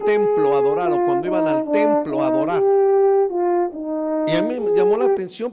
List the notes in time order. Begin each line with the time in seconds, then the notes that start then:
0.00 G#4
0.82 F4
1.25 D#4
1.65 D4
2.08 D#4
2.49 G4
3.29 F4
3.72 D#4
4.57 G#4
4.98 G4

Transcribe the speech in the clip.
templo a adorar o cuando iban al templo a adorar. Y a mí me llamó la atención